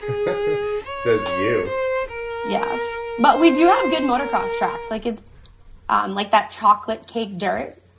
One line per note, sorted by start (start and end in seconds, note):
0.00 0.83 G#4
0.85 1.66 C#5
1.66 2.07 C5
2.08 3.30 A#4
3.30 4.13 C5
4.13 4.96 A#4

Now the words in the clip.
says you. Yes, but we do have good motocross tracks. Like it's um, like that chocolate cake dirt.